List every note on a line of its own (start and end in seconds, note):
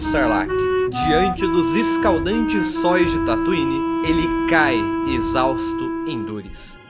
0.00 0.45 D#4
0.45 0.90 F#4
0.90 1.35 B3
1.37 2.26 E4
2.26 2.71 D#4
2.71 6.35 E4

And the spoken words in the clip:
Sarlacc. Diante dos escaldantes sóis de Tatooine, ele cai exausto em dores.